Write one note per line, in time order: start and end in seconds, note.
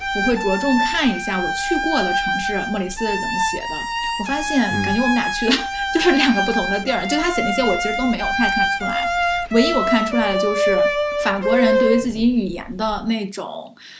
0.00 0.33 G5
0.35 1.00 A5
1.00 2.96 G5
2.96 3.60 A5
3.60 4.25 A#5
4.25 5.55 G#5
5.55 6.85 G5
6.86 8.16 F5
8.18 8.80 G5
8.80 9.45 F5
9.50 10.11 E5
10.11 11.41 D5
11.41 12.06 C5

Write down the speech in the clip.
我会着重看一下我去过的城市，莫里斯是怎么写的。我发现，感觉我们俩去的就是两个不同的地儿。就他写那些，我其实都没有太看出来。唯一我看出来的就是法国人对于自己语言的那种，